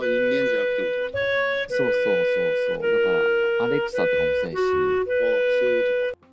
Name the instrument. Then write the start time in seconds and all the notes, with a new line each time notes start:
clarinet
0.00 B4
1.13 C#5
1.69 B4
2.79 A#4
3.92 B4
4.52 F#4
5.06 B4